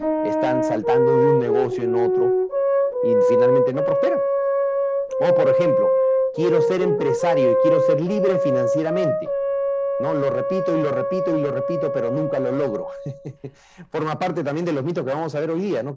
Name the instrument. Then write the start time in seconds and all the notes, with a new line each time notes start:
horn
0.00 D#4
0.82 A#4
1.45 G#4
1.68 F#4
2.49 C#5
2.92 B4
3.73 C#5
5.09 C5
6.34 A#4
6.77 G#4
6.98 A#4
7.19 C5
8.05 C#5
8.83 D#5
9.25 C#5